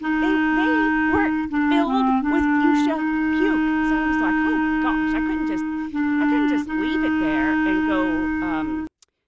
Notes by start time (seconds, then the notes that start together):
0.00 D#4
1.48 D4
1.85 C4
2.21 D4
2.94 D#4
5.91 D4
6.65 D#4